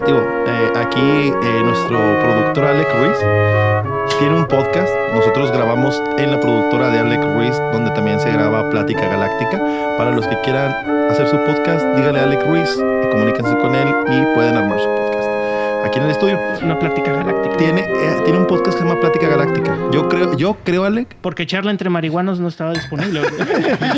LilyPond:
<<
  \new Staff \with { instrumentName = "trumpet" } { \time 4/4 \tempo 4 = 94 ais'2 cis''4 dis''4 | e''4 dis''4 cis''4 e''4~ | e''8 fis''16 g''16 fis''2.~ | fis''2 a''4 fis''4 |
g''4 fis''2 g''4 | dis''4 f''4 g''4 gis''4~ | gis''2 f''4 dis''4~ | dis''4 cis''4. c''16 ais'16 gis'4 | }
  \new Staff \with { instrumentName = "horn" } { \time 4/4 f'2 ais'4 c''4 | cis''4 c''4 gis'4 cis''4~ | cis''4 a'2.~ | a'1~ |
a'4 d''2. | c''4 ais'2 c''4~ | c''2 gis'4 ais'4 | f'2 g'4 f'4 | }
  \new Staff \with { instrumentName = "trombone" } { \time 4/4 cis'2. fis'4 | gis'4. fis'8 e'4 gis'4 | a'8 e'8 d'2.~ | d'2 e'4 d'4 |
e'4 a'2 g'4~ | g'4 f'4 dis'2~ | dis'2 cis'2 | c'4. ais4 c'16 cis'16 c'4 | }
  \new Staff \with { instrumentName = "tuba" } { \time 4/4 ais4. gis8 fis8 f8 dis4 | cis4 gis,4 cis4 cis'4 | a4 d'2 d4~ | d4 d'4 cis'4 d'4 |
cis'4 d'4. c'8 b4 | c'4 d'4 dis'4 gis4~ | gis2 cis'4 g8 f8 | g8 a8 ais4 e4 f4 | }
>>